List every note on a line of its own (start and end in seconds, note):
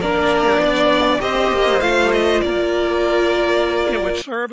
0.00 0.57 A#3
0.00 1.19 D4
0.00 0.60 A#4
0.00 1.21 D5
0.57 1.18 B3
0.57 1.20 D5
1.19 1.51 C4
1.19 1.80 G4
1.19 2.43 C5
1.19 1.80 D#5
1.51 1.80 A#3
1.80 2.41 A3
1.80 4.22 F4
1.80 2.11 F5
2.11 2.40 D#5
2.40 4.22 A#3
2.40 4.22 A#4
2.40 4.22 D5